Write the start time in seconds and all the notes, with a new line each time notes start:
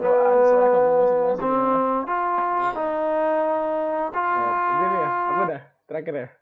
0.00 B3
1.40 C4
2.06 F4
2.74 D#4
4.14 F4